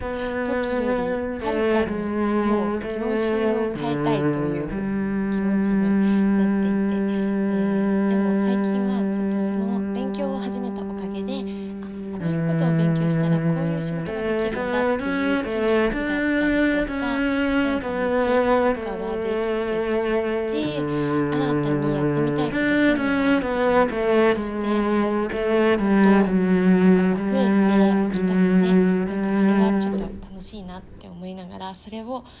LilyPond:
\new Staff \with { instrumentName = "cello" } { \time 4/4 \tempo 4 = 64 b4. a8 gis4 a4 | d4 g2.~ | g1~ | g4 e2 a8 b8 |
cis'8 a8 d'4 cis'4 b4 | a2 d2 | d'8 cis'8 b8 a8 gis4 a8 g8 | fis4 g4 fis4 g4 | }